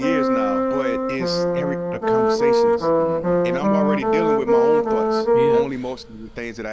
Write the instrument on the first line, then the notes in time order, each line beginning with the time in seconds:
bassoon
0.00 C4
1.19 F3
2.00 A3
2.38 A#3
2.79 E3
3.22 F3
3.61 G3
4.00 A3
4.46 A#3
4.83 A3
5.24 A#3